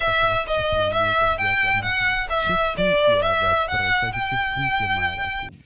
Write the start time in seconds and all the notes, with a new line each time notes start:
0.00 E5
0.47 D#5
0.92 E5
1.38 G5
1.82 F#5
2.29 E5
2.77 D5
3.22 E5
3.67 F#5
4.12 G5